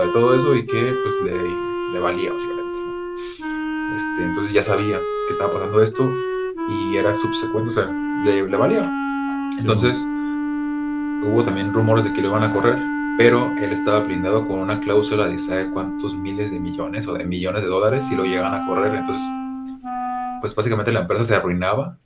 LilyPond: \new Staff \with { instrumentName = "clarinet" } { \time 4/4 \tempo 4 = 94 f'4 g'4 f'2~ | f'4~ f'16 dis'2 gis'8.~ | gis'4~ gis'16 fis'4 e'4.~ e'16~ | e'16 d'4 cis'2 d'8.~ |
d'1~ | d'1~ | d'1 | c'2. b4 | }